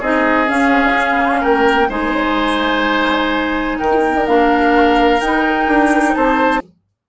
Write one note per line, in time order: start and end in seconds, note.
0.00 0.48 C4
0.00 0.47 D#4
0.00 1.40 G#4
0.00 0.48 D#5
0.47 1.89 C#4
0.47 1.44 C#4
0.47 1.43 F5
1.40 1.89 A#3
1.40 1.87 A#4
1.40 1.90 G5
1.89 3.78 G#3
1.89 4.25 D#4
1.89 3.78 C5
1.89 3.79 G#5
3.79 4.27 D#3
3.79 6.15 A#4
3.79 4.26 G5
4.26 5.21 A#3
4.26 5.20 D4
4.26 5.20 F5
5.20 5.67 D#4
5.20 6.60 D#4
5.20 6.14 G5
5.67 6.14 D4
6.14 6.60 C4
6.14 6.60 C5
6.14 6.60 A5